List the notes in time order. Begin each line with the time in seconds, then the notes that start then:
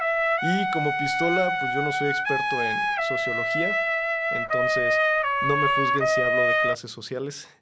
0.00 E5
0.38 F#5
2.25 G#5
2.97 E5
4.49 D#5
5.23 C#5
5.99 D#5